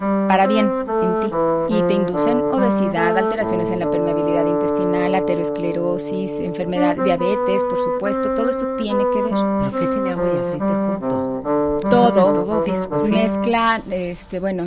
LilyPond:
\new Staff \with { instrumentName = "bassoon" } { \time 4/4 \tempo 4 = 142 g4 c'4 a4 e4 | f4 d4 g4 a4 | a,4 d2.~ | d1 |
d'8 c'8 b2 c'4~ | c'4 b4 g4 c'4 | f4 g4 c4 d4 | g4 d8 e8 fis8 d8 g4 | }